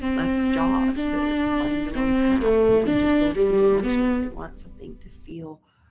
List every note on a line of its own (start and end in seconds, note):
0.00 0.95 C4
0.96 1.91 D4
1.95 2.42 C4
2.42 2.86 A3
2.86 3.34 D4
3.35 3.83 G3
3.83 4.31 B3